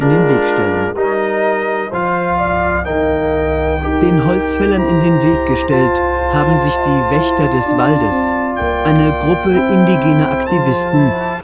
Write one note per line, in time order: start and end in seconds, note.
0.00 0.94 G#3
0.00 0.95 D4
0.00 0.94 F4
0.00 0.95 A#4
0.94 1.89 G3
0.94 1.91 D#4
0.94 1.89 A#4
0.94 1.93 D#5
1.89 2.85 F3
1.89 2.84 F4
1.89 2.37 C5
1.89 2.85 F5
2.37 2.85 D5
2.84 3.80 D#3
2.84 3.79 A#3
2.84 3.80 D#5
2.84 4.75 G5
3.81 4.74 D#4
3.81 5.70 G4
3.81 4.76 A#4
4.74 5.69 E4
4.74 7.58 C5
4.74 5.70 A#5
5.70 9.51 F4
5.70 7.13 F4
5.70 8.55 A5
7.13 7.61 E4
7.58 9.49 D5
7.65 8.09 D4
8.09 8.57 C4
8.55 9.54 A#3
8.55 10.46 G5
9.52 10.49 C4
9.52 10.48 E4
9.52 11.41 C5
10.46 11.41 F3
10.46 10.93 F4
10.46 11.41 A5
10.93 11.40 E4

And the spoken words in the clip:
in den Weg stellen den Holzfällern in den Weg gestellt haben sich die Wächter des Waldes, eine Gruppe indigener Aktivisten,